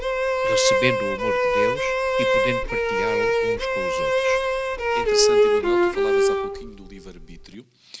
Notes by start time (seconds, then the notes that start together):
0.00 C5
1.18 B4
1.75 C5
2.68 A#4
3.58 C5
4.78 A#4
5.05 G#4
5.63 F4
5.94 G4